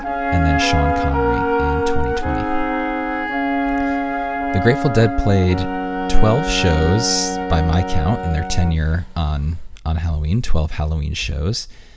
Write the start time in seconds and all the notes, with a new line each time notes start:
0.00 C#4 G#4 F5
0.58 B3
1.10 A#3 A#4 F#5
2.20 C4 D#4 G#4
3.27 C#4 F5
4.38 C#3
5.47 F#3 A#4 F#5